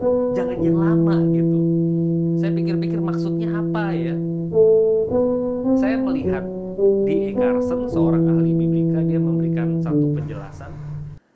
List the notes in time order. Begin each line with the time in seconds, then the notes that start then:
0.00 B3
0.57 E3
4.51 A3
5.10 B3
5.63 C4
6.23 F#3
6.77 G3
7.35 B3
7.91 E3
9.87 D3